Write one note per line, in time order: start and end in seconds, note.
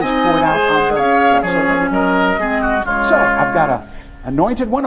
0.00 0.48 C4
0.00 0.49 D#4
0.00 0.44 D#5
0.00 0.72 G#5
0.44 0.96 G#3
0.44 1.43 G#4
0.44 0.91 C5
0.72 0.96 F#5
0.95 1.42 C#4
0.95 1.41 C#5
0.95 1.42 F5
1.41 1.89 F3
1.41 2.37 C#4
1.41 1.88 G#4
1.41 1.89 C#5
1.89 2.37 F#3
1.89 2.40 A#4
1.89 2.85 D#5
2.37 2.83 G#3
2.37 2.81 C4
2.37 2.61 G#4
2.61 2.85 F#4
2.81 3.78 C#3
2.81 3.75 G#3
2.81 3.79 F4
2.81 3.80 C#5